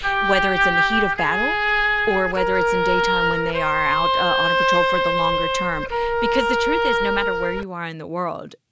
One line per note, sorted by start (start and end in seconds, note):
0.02 1.16 G4
1.16 2.34 G#4
2.35 3.53 A#4
3.53 5.88 C5
5.90 7.63 A#4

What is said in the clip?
whether it's in the heat of battle or whether it's in daytime when they are out uh, on a patrol for the longer term. Because the truth is, no matter where you are in the world,